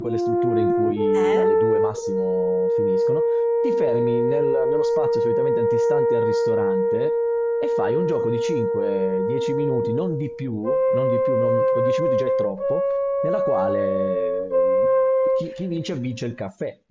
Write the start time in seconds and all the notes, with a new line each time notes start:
0.00 F4
0.96 A4
1.94 A#4
10.63 C5
12.56 C#5
14.50 C5